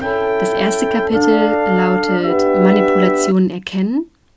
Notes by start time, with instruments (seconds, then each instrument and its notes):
0.00 tuba C#4, trombone E4, horn A4, trumpet G5
1.12 tuba D4, trombone D4, trumpet F5
2.22 trombone B3, horn G4, trumpet E5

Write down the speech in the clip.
Das erste Kapitel lautet Manipulationen erkennen.